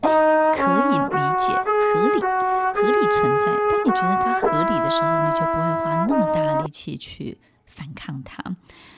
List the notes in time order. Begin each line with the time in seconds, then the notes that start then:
0.04 D#4
0.58 C#4
1.11 F#4
1.66 G#4
2.21 F#4
2.75 G#4
3.87 F#4
4.45 E4
6.09 D#4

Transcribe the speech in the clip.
哎。可以理解，合理，合理存在。当你觉得它合理的时候，你就不会花那么大力气去反抗它。